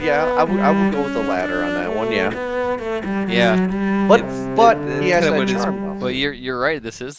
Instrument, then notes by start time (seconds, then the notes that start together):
cello
0.00 B3
0.47 G3
0.93 C#4
1.40 D4
1.84 A3
2.33 B3
2.79 A3
3.04 G3
3.26 F#3
3.69 G3
4.18 C3
4.68 D3
5.15 G3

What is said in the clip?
yeah, I would I would go with the latter on that one, yeah. Yeah, But It's- but it's he has that his- charm though. but you're you're right. This is